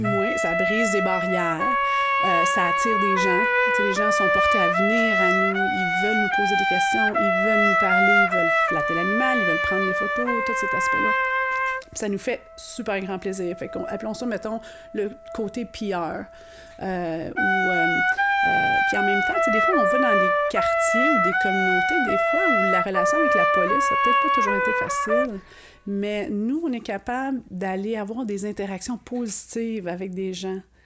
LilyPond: \new Staff \with { instrumentName = "trumpet" } { \time 4/4 \tempo 4 = 76 e''2 cis''2 | b'4 d''4 e''4 fis''4 | g''4 e''4 f''8 e''8 d''4~ | d''4 c''2 e''4~ |
e''1~ | e''2 fis''4 g''4 | fis''8 e''8 d''4 e''4 fis''4 | e''4 d''4 cis''4 b'8 cis''16 d''16 | }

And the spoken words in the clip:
Oui, ça brise des barrières, euh, ça attire des gens. Tu sais, les gens sont portés à venir à nous, ils veulent nous poser des questions, ils veulent nous parler, ils veulent flatter l'animal, ils veulent prendre des photos, tout cet aspect-là ça nous fait super grand plaisir. Fait qu'on, appelons ça, mettons, le côté PR. Euh, ou, euh, euh, puis en même temps, des fois, on va dans des quartiers ou des communautés, des fois, où la relation avec la police a peut-être pas toujours été facile, mais nous, on est capable d'aller avoir des interactions positives avec des gens.